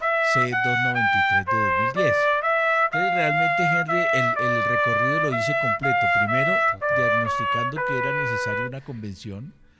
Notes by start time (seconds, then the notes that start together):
0.00 E5
0.51 F#5
0.94 G5
1.46 C5
1.95 D5
2.42 E5
2.92 F5
3.87 E5
4.35 D5
5.30 E5
5.82 F5
6.27 E5
6.81 D5
7.25 C#5
7.76 B4